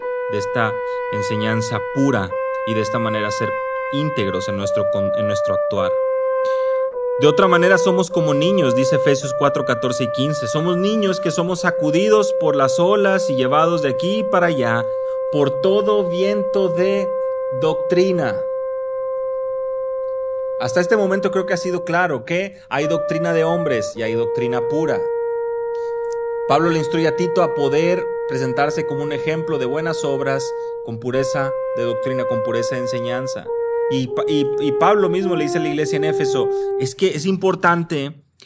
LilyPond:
\new Staff \with { instrumentName = "horn" } { \time 4/4 \tempo 4 = 52 b'2 c''2 | d''4 c''4 b'4 c''4 | d''2 c''2~ | c''1~ |
c''2.~ c''8. d''16~ | d''8. ais'2.~ ais'16~ | ais'2. c''4~ | c''4 ais'8 gis'4 f'8 g'4 | }